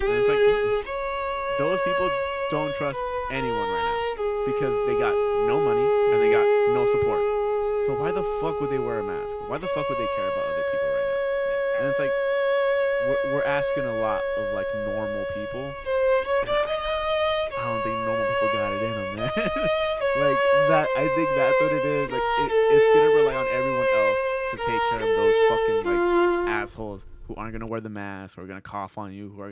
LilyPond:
\new Staff \with { instrumentName = "violin" } { \time 4/4 \tempo 4 = 72 gis'4 cis''2~ cis''8 b'8 | ais'4 gis'2.~ | gis'2.~ gis'8 cis''8~ | cis''1~ |
cis''2. c''8 cis''16 d''16 | dis''4 cis''2 dis''4 | cis''4 c''4. ais'8 a'4 | c''4. ais'8 a'4 f'4 | }